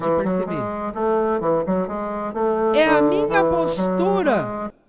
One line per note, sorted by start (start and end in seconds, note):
0.00 0.23 E3
0.24 0.46 F#3
0.46 0.92 G#3
0.94 1.40 A3
1.40 1.63 E3
1.66 1.87 F#3
1.87 2.33 G#3
2.33 2.80 A3
2.84 3.28 D3
3.28 3.75 E3
3.76 4.23 F#3
4.23 4.70 G#3